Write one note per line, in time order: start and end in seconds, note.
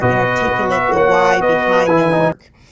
0.00 0.47 B2
0.00 1.88 F#4
0.00 0.89 B4
0.00 0.70 D#5
0.47 0.94 B3
0.70 0.93 E5
0.92 1.40 A#3
0.92 1.39 C#5
0.92 1.41 F#5
1.40 1.87 B3
1.40 2.32 B4
1.40 1.85 D#5
1.85 2.32 E3
1.85 2.11 E4
1.85 2.32 G#5
2.11 2.32 D#4